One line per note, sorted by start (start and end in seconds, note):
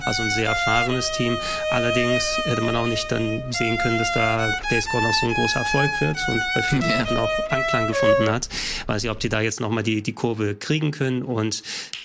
0.00 0.44 F#5
0.44 0.88 F5
0.88 3.51 D#5
3.53 4.38 F5
4.38 4.60 F#5
4.63 4.85 G#5
4.85 5.28 A5
5.28 6.13 G#5
6.13 6.79 F#5
6.80 7.02 E5
7.05 7.49 D#5
7.49 7.92 E5
7.92 8.35 C#5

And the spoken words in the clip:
Also ein sehr erfahrenes Team. Allerdings hätte man auch nicht dann sehen können, dass da Days Gone auch so ein großer Erfolg wird und bei vielen ja. Leuten auch Anklang gefunden hat. Weiß ich, ob die da jetzt nochmal die, die Kurve kriegen können und